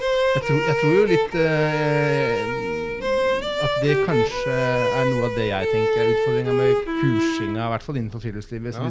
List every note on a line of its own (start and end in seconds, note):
0.00 0.41 C5
0.41 1.05 A#4
1.06 1.28 A4
1.30 3.00 A#4
3.00 3.41 C5
3.41 3.84 D5
3.87 4.08 G4
4.10 4.30 A4
4.30 5.58 B4
5.59 6.43 A4
6.43 6.86 G#4
6.86 7.72 E4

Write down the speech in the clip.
Jeg tror, jeg tror jo litt eh, at det kanskje er noe av det jeg tenker er utfordringa med kursinga, i hvert fall innenfor friluftslivet, som Ja.